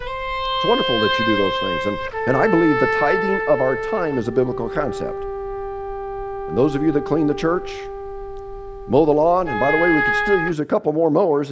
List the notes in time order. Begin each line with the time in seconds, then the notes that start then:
0.00 C5
2.12 A4
4.22 G4
9.45 G#4